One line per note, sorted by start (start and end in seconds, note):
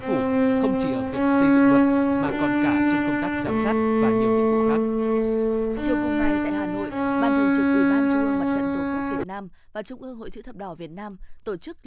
0.00 1.13 C4
1.13 2.28 C#4
2.31 3.46 D4
3.47 5.76 A3
5.76 6.89 D4
6.89 9.20 C#4